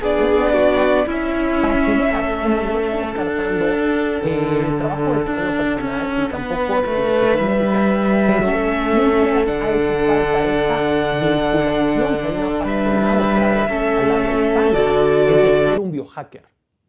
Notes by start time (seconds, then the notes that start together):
0.00 B3 D4 G#4 D5
0.53 F#4
1.05 C#4 E4 E5
2.10 A3 A4
3.15 D4 F#5
4.22 D3
5.26 D4
5.80 C#4
6.30 B3 B4
6.86 A3
7.35 G3 E5
8.42 A3 C#4 A4
9.46 D3 D4 F#5
12.63 G3 B4 E5
13.68 A3 C#4 A4
14.73 D3 F#4 D5